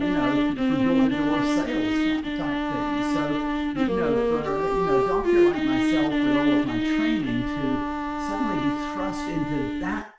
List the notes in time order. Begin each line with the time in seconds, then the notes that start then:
0.00 D4
0.57 C4
1.10 D4
1.67 D#4
2.23 D4
3.76 C4
3.87 A#3
4.44 G4
5.24 F4
5.54 D#4
6.10 D4
6.67 D#4
7.25 D4